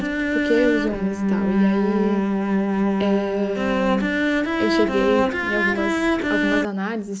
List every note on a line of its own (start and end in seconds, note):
0.00 0.88 D4
0.93 3.55 G3
3.55 3.99 C4
4.00 4.44 D4
4.44 4.87 E4
4.87 5.31 C4
5.32 5.76 F4
5.76 6.20 E4
6.22 6.65 D4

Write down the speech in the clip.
Tipo, por que os homens e tal? E aí é, eu cheguei em algumas, algumas análises